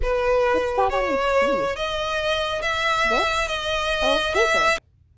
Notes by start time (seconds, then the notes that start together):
0.02 B4
0.89 C#5
1.76 D#5
2.62 E5
3.48 D#5
4.34 E5